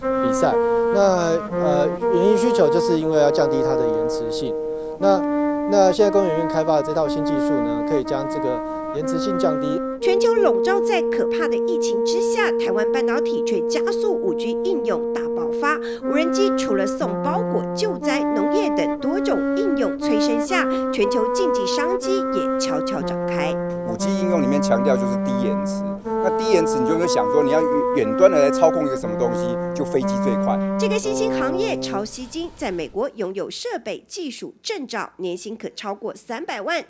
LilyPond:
\new Staff \with { instrumentName = "bassoon" } { \time 4/4 \tempo 4 = 60 c'8 ais8 gis8 f8 ais4 dis4~ | dis4 d'4 dis'4 d'4 | dis'4 c'4 ais2~ | ais1 |
c'4 f4 d'4 cis'4 | d'8 c'8 b4 c'4 f4 | g2 a4 b4 | c'4 f4 g4 c4 | }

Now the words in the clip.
比赛，那呃原因需求就是因为要降低它的延迟性，那。那现在工研院开发的这套新技术呢，可以将这个延迟性降低。全球笼罩在可怕的疫情之下，台湾半导体却加速五 G 应用大爆发。无人机除了送包裹、救灾、农业等多种应用催生下，全球经济商机也悄悄展开。五 G 应用里面强调就是低延迟。那低延迟，你就会想说，你要远端的来操控一个什么东西，就飞机最快。这个新兴行业超吸金，在美国拥有设备、技术、证照，年薪可超过三百万。